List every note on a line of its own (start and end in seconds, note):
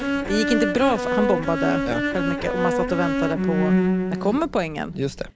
0.00 0.24 C#4
0.28 0.75 D4
0.78 0.95 C#4
0.95 1.42 B3
1.43 1.90 C#4
1.92 2.15 D4
2.15 2.39 C#4
2.44 2.89 B3
2.89 3.35 C#4
3.35 4.30 F#3